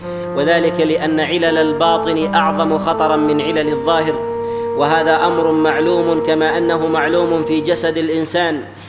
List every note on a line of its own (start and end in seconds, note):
0.01 1.45 F3
1.45 1.80 A#3
1.80 2.17 A3
2.19 2.88 G3
2.88 3.60 A3
3.62 7.95 A#3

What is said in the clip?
وذلك لأن علل الباطن أعظم خطرا من علل الظاهر. وهذا أمر معلوم كما أنه معلوم في جسد الإنسان